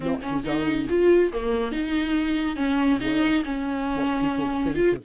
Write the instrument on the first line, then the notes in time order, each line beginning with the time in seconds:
viola
0.00 C4
0.22 C#4
0.44 D#4
0.89 F4
1.33 A#3
1.71 D#4
2.56 C#4
3.00 D#4
3.44 C#4
4.75 F4